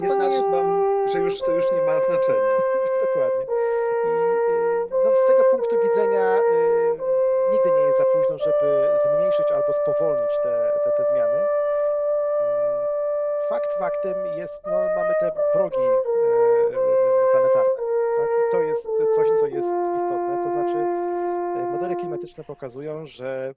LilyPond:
\new Staff \with { instrumentName = "horn" } { \time 4/4 \tempo 4 = 86 g'2 c''2~ | c''4 ais'2 c''4 | ais'2 c''2 | d''1~ |
d''1~ | d''4 dis''4 d''8 c''8 ais'4 | c''4. ais'4. a'4 | f'1 | }